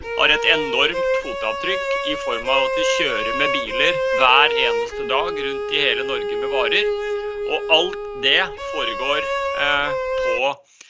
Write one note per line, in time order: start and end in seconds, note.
0.02 0.91 A#4
0.91 1.22 C5
1.22 2.44 C#5
2.44 3.04 C5
3.04 3.66 C#5
3.68 4.27 C5
4.27 4.88 A#4
4.90 8.57 G#4
8.57 9.79 C#5
9.83 10.39 C5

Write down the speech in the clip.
har et enormt fotavtrykk i form av at vi kjører med biler hver eneste dag rundt i hele Norge med varer. Og alt det foregår Eh, på